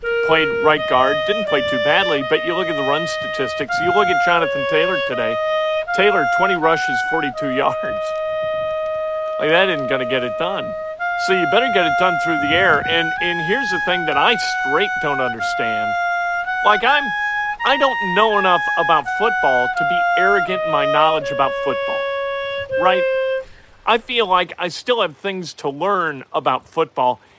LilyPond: \new Staff \with { instrumentName = "clarinet" } { \time 4/4 \tempo 4 = 82 ais'4 dis''4 d''4 dis''4~ | dis''4 f''4 cis''4 dis''4 | f''4 fis''4 dis''2~ | dis''2. f''4~ |
f''4. fis''8 gis''4 fis''4~ | fis''4 f''4. fis''8 gis''4 | ais''4 gis''4 fis''4 f''4 | dis''4 cis''2 c''4 | }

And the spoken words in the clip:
played right guard, didn't play too badly, but you look at the run statistics. You look at Jonathan Taylor today. Taylor, 20 rushes, 42 yards. Like that isn't going to get it done. So you better get it done through the air. And and here's the thing that I straight don't understand. Like I'm I don't know enough about football to be arrogant in my knowledge about football. Right? I feel like I still have things to learn about football